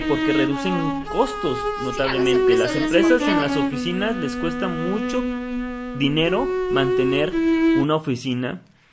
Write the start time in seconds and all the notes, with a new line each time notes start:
0.00 D#4
0.50 C#4
1.05 G#4
2.12 F#4
2.67 D#4
2.92 E4
3.19 D4
3.45 C#4
3.70 B3
6.24 F#4
7.32 E4